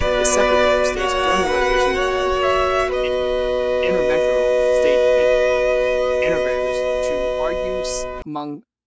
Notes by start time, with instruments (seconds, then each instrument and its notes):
0.00 cello B3, viola F#4, violin B4 D5
0.96 cello A#3, violin C#5 F#5
1.47 violin B4
1.94 violin C#5
2.42 violin E5
2.89 cello B3, violin B4 D#5